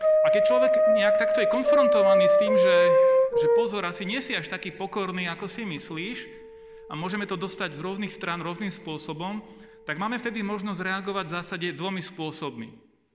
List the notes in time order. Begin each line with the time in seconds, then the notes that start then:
0.00 D#5
1.64 D5
2.47 C5
3.31 A#4
3.71 A4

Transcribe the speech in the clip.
A keď človek nejak takto je konfrontovaný s tým, že, že pozor, asi nie si až taký pokorný, ako si myslíš, a môžeme to dostať z rôznych strán rôznym spôsobom, tak máme vtedy možnosť reagovať v zásade dvomi spôsobmi.